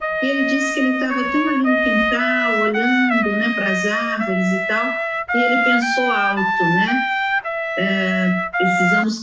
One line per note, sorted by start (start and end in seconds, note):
0.00 1.08 D#5
1.08 1.62 C#5
1.63 2.17 D#5
2.18 2.72 E5
2.73 3.10 F#5
3.10 3.23 E5
3.23 4.17 D#5
4.19 5.27 E5
5.28 5.81 F5
5.81 6.35 G5
6.36 6.87 A5
6.87 7.41 G5
7.43 8.52 E5
8.53 9.04 F5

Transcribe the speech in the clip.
E ele disse que ele estava tão ali no quintal, olhando né, para as árvores e tal, e ele pensou alto, né? É, precisamos